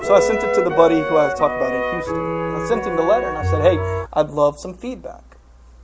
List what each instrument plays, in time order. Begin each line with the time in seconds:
0.00 tuba G#3, trombone B3, horn B4, trumpet E5
0.68 tuba A#3, trombone F#4, horn C#5, trumpet F#5
1.37 tuba B3, horn B4, trumpet D#5
2.06 tuba E3, trombone G#4, trumpet C#5
2.69 tuba F#3, trombone F#4
3.39 tuba F#2, horn A#4
3.76 trombone E4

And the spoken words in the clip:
So I sent it to the buddy who I talked about in Houston. I sent him the letter and I said, hey, I'd love some feedback.